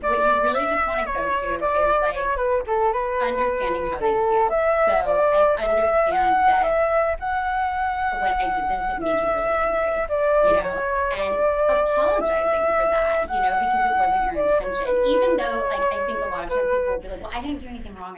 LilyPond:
\new Staff \with { instrumentName = "flute" } { \time 4/4 \tempo 4 = 113 d''4 e''4 cis''4 d''4 | cis''8 b'8 a'8 b'2 a'8~ | a'8 e''4 d''4 e''4 fis''8~ | fis''8 e''4 fis''2~ fis''8~ |
fis''4 e''2 d''4 | cis''4 d''2 e''4~ | e''4 fis''2 d''8 cis''8 | b'4 cis''2 b'4 | }